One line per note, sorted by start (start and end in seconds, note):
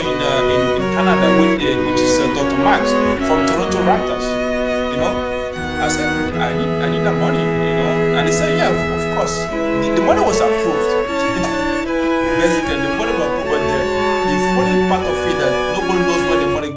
0.00 0.76 B2
0.00 1.21 F#4
0.00 0.79 B4
0.00 0.79 D#5
0.76 1.55 F#3
0.76 1.58 A#4
0.76 1.58 C#5
1.21 1.60 E4
1.59 2.38 B2
1.59 2.37 D#4
1.59 6.32 F#4
1.59 2.38 B4
2.37 2.77 A#3
2.37 2.77 C#4
2.37 3.19 C#5
2.77 3.17 G#3
2.77 3.16 B3
3.16 3.57 A#3
3.16 3.56 C#4
3.16 3.59 E5
3.57 3.97 F#3
3.57 3.96 A#3
3.57 5.52 D#5
3.97 9.49 B3
3.97 5.55 B3
5.52 6.31 D#3
5.52 6.31 F#5
6.31 9.47 E3
6.31 9.48 G#4
6.31 11.06 E5
9.49 10.25 G#3
9.49 10.28 E4
9.49 10.28 B4
10.25 10.64 A3
10.25 11.07 A4
10.25 11.85 C#5
10.64 11.04 B3
11.06 11.46 C#4
11.06 13.41 E4
11.06 11.85 A5
11.49 11.83 D4
11.83 12.23 E4
11.83 12.62 B4
11.83 13.44 G#5
12.27 12.65 D#4
12.62 13.03 C#4
12.62 14.99 C#5
13.03 13.42 B3
13.41 13.81 A3
13.41 15.78 F#4
13.41 15.01 A5
13.82 14.21 G#3
14.23 15.00 F#3
14.99 15.79 B3
14.99 15.78 D5
14.99 16.59 G#5
15.79 16.58 C#4
15.79 16.59 F4
15.79 16.60 C#5